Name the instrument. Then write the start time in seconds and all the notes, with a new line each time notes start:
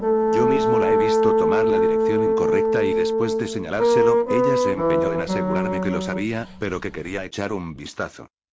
bassoon
0.00 A3
3.78 A#3
4.25 B3
4.76 E3
5.27 F#3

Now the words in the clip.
Yo mismo la he visto tomar la dirección incorrecta y después de señalárselo, ella se empeñó en asegurarme que lo sabía, pero que quería echar un vistazo.